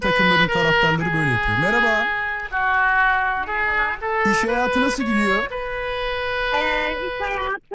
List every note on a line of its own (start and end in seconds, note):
0.01 0.47 B4
0.47 0.97 A#4
0.99 2.49 G#4
2.51 3.47 F#4
3.47 3.97 G#4
4.01 4.47 A4
4.47 4.97 B4
4.99 5.49 C#5
5.50 7.50 B4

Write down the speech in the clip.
takımların taraftarları böyle yapıyor. Merhaba. Merhabalar. İş hayatı nasıl gidiyor? Ee, iş hayatı